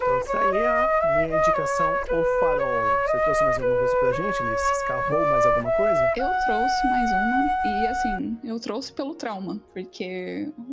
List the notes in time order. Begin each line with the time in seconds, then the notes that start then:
0.00 B4
0.26 C#5
0.52 D#5
1.00 E5
1.30 D#5
1.53 C#5
2.07 B4
2.58 C#5
3.07 D#5
3.61 B4
4.11 C#5
5.10 D5
5.64 E5
6.18 F#5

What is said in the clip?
Então está aí a minha indicação, O Farol. Você trouxe mais alguma coisa pra gente, Liz? Escavou mais alguma coisa? Eu trouxe mais uma. E assim, assim, eu trouxe pelo trauma, porque